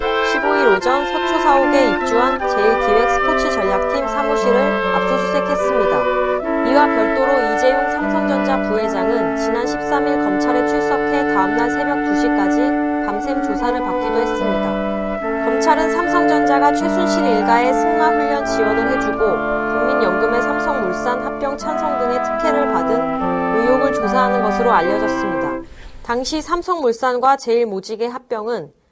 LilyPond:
<<
  \new Staff \with { instrumentName = "flute" } { \time 4/4 \tempo 4 = 75 g''4 a''2 g''8 f''8 | e''2 d''2 | e''4 fis''4 e''2 | fis''1~ |
fis''2 e''2 | f''4 e''8 f''16 g''16 f''4 e''8 d''8~ | d''2. e''4~ | e''4 d''2 c''4 | }
  \new Staff \with { instrumentName = "oboe" } { \time 4/4 c''8 ais'8 c''4 f''8 e''8 d''4~ | d''4 c''2 b'4 | a'2 b'4 a'4~ | a'1~ |
a'4 b'2 a'4~ | a'4 ais'4 a'4 g'4 | f'2. e'4~ | e'4 a'4 g'2 | }
  \new Staff \with { instrumentName = "clarinet" } { \time 4/4 a'8 g'8 f'2 g'4~ | g'4 a'2 g'8 fis'8 | e'4 d'2 cis'4 | d'1~ |
d'2. cis'4 | d'2. cis'4 | a2. b4 | c'2 b4 e'4 | }
  \new Staff \with { instrumentName = "bassoon" } { \time 4/4 e'4 f'8 e'8 d'8 c'8 b4 | c'8 b8 a8 g8 fis4 b4 | cis'4 d'4 g4 a4 | d2. d'4~ |
d'8 cis'8 b8 a8 g4 a4 | d4 g4 a4 a,4 | d2. gis4 | a8 e8 f8 d8 g4 c4 | }
>>